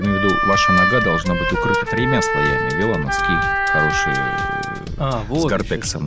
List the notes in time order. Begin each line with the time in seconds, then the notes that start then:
0.00 D5
1.24 C5
1.53 A#4
1.86 A4
3.06 G4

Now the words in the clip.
имею в виду, ваша нога должна быть укрыта тремя слоями. Велоноски хорошие а, вот с гортексом,